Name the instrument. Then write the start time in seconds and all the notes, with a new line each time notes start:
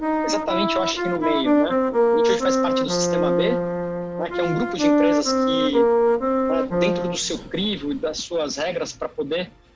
bassoon
0.00 D#4
0.47 E4
0.95 F4
1.20 E4
1.44 D4
1.68 C4
1.92 A#3
2.39 C4
2.87 F3
4.29 F4
4.77 D4
5.24 C4
5.72 A#3
6.19 C4
6.70 F3